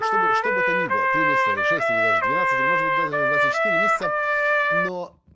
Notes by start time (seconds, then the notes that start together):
0.00 A4
0.43 B4
0.89 C5
1.56 D5
1.79 E5
2.21 C5
3.12 D5
3.53 E5
4.02 D5